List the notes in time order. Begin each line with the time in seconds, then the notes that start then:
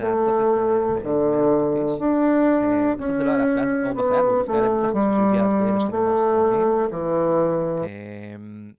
0.00 A3
1.03 D3
1.99 D4
2.99 C#4
3.94 B3
4.47 A3
4.93 G3
5.91 A3
6.90 E3